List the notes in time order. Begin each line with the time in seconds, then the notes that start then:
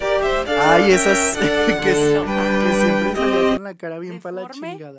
0.00 G4 A#4 D5
0.22 C5 E5
0.45 D4 A4 D5 F5
0.88 C#4 A#4 E5 G5
1.32 D4 A4 D5 F#5
1.77 D3 D4
1.83 A4
2.25 G3 B4 G5
3.14 C4 G4 D#5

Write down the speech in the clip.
Ay, esas que, que siempre salía con la cara bien para la chingada.